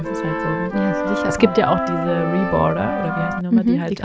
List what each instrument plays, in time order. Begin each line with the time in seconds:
0.00 bassoon A3, clarinet E4, oboe A4, flute C5
0.69 bassoon B3, clarinet D4, oboe G4, flute D5
1.04 oboe F4
1.38 bassoon C4, clarinet C4, oboe E4, flute E5
2.05 bassoon F3, oboe A4, flute D5
2.73 bassoon G3, clarinet B3, oboe G4
3.06 oboe F4